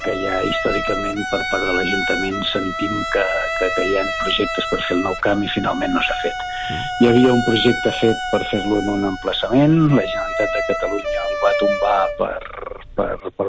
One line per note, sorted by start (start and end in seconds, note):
0.00 1.15 E5
1.15 2.31 F#5
2.31 5.22 E5
5.22 9.88 F#5
9.89 11.04 E5
11.04 12.20 D5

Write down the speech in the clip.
que ja històricament per part de l'Ajuntament sentim que, que, que hi ha projectes per fer el nou camp i finalment no s'ha fet. Mm. Hi havia un projecte fet per fer-lo en un emplaçament, la Generalitat de Catalunya el va tombar per, per, per,